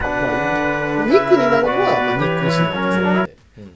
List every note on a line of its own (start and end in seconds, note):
0.00 0.26 B2
0.00 1.09 D4
0.00 1.36 B4
0.00 1.08 F#5
0.27 0.52 C#3
0.52 1.07 D3
1.09 1.65 C#3
1.09 1.63 E4
1.09 1.65 E5
1.36 1.63 A#4
1.63 2.18 B2
1.63 2.19 F#4
1.63 2.72 B4
1.63 2.19 D5
2.18 2.72 E3
2.18 2.46 G4
2.18 3.25 C#5
2.47 2.72 E4
2.72 3.25 F#3
2.72 3.00 C#4
2.72 3.25 A#4
3.03 3.14 D4
3.14 3.25 E4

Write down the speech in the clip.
まあ、い肉になるのは、まあ、肉牛農家さんで、うん。